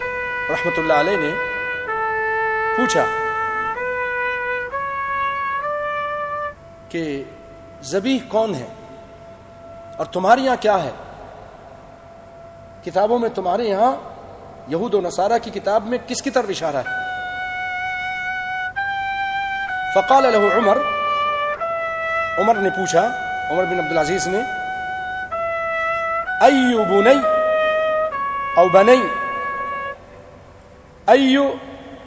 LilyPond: \new Staff \with { instrumentName = "trumpet" } { \time 4/4 \tempo 4 = 64 b'2 a'2 | b'4 cis''4 d''4 e''4~ | e''1~ | e''1~ |
e''2 fis''2 | g''4 fis''8 e''8 d''4 e''4 | fis''2. e''4 | fis''8 e''8 dis''4 cis''2 | }